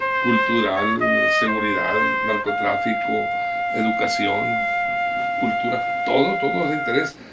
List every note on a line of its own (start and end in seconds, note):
0.00 0.73 C5
0.74 0.99 C#5
1.00 1.47 D#5
1.47 2.45 C5
2.46 7.13 F5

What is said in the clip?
cultural, seguridad, narcotráfico, educación, cultura, todo, todo es de interés.